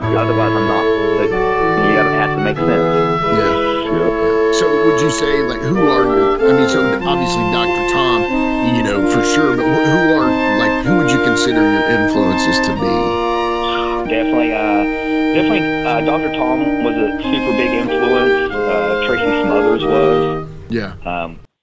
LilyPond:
<<
  \new Staff \with { instrumentName = "oboe" } { \time 4/4 \tempo 4 = 94 cis''2 d''4.~ d''16 fis''16 | e''2 cis''2~ | cis''4 d''8 e''8 f''4 a''4~ | a''2 f''4 g''4 |
a''4 f''4 g''4 a''4 | ais''2 g''2~ | g''2. gis''4 | g''4 f''2 dis''4 | }
  \new Staff \with { instrumentName = "viola" } { \time 4/4 a'1 | gis'4 b'4 a'2~ | a'4 g'4 a'8 ais'8 c''4~ | c''2 ais'2 |
c''4 ais'2 c''4 | d''2 ais'2~ | ais'2. c''4 | g'4 c''4 ais'8 gis'8 g'4 | }
  \new Staff \with { instrumentName = "saxophone" } { \time 4/4 e'2 fis'2 | b4 e'2.~ | e'4 d'4 c'4 f'4~ | f'4 dis'4 f'4 dis'4~ |
dis'4 f'4 dis'2 | f'2 dis'2~ | dis'1~ | dis'2 d'4 ais4 | }
  \new Staff \with { instrumentName = "tuba" } { \time 4/4 a,4 a8 gis8 fis8 e8 d4 | e4 gis4 a2~ | a4 ais4 a8 g8 f4 | f'4 c'4 d'4 dis'4 |
c'4 d'4 dis'4 c'4 | ais2 dis'2 | dis4 dis'4 d'4 c'4 | ais4 gis4 ais4 dis4 | }
>>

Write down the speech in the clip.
otherwise I'm not. So you got to it has to make sense. Yeah. Yeah. Yeah. So would you say like who are your I mean so obviously Dr. Tom, you know, for sure, but wh- who are like who would you consider your influences to be? Definitely, uh, definitely. Uh, Dr. Tom was a super big influence. Uh, Tracy Smothers was. Yeah. Um,